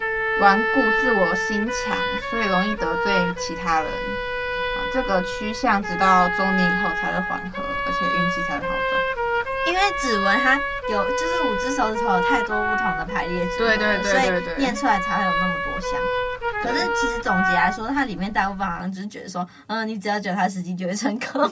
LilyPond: \new Staff \with { instrumentName = "oboe" } { \time 4/4 \tempo 4 = 108 a'2. b'4 | cis''4 ais'4 b'2~ | b'2~ b'8 gis'4.~ | gis'4. cis''2 c''8~ |
c''8 ais'8 c''8 cis''2 b'8~ | b'4. ais'4 fis'4 b'8~ | b'2~ b'8 cis''4.~ | cis''8 b'4 ais'16 gis'16 ais'4 fis'4 | }